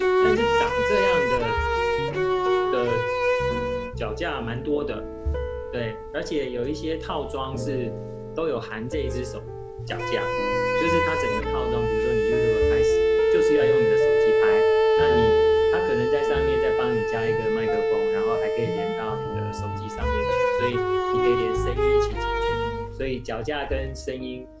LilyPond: \new Staff \with { instrumentName = "violin" } { \time 4/4 \tempo 4 = 84 fis'8 ais'8 b'4 ais'4 fis'4 | b'4. a'2~ a'8~ | a'1~ | a'2 b'2 |
a'1~ | a'1~ | a'1 | b'4 fis'4. gis'8 ais'4 | }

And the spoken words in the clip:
但是长这样的的脚架蛮多的，对，而且有一些套装是都有含这一只手脚架，就是它整个套装，比如说你 YouTube 开始就是要用你的手机拍。那你，它可能在上面再帮你加一个麦克风，然后还可以连到你的手机上面去，所以你可以连声音一起解决。所以脚架跟声音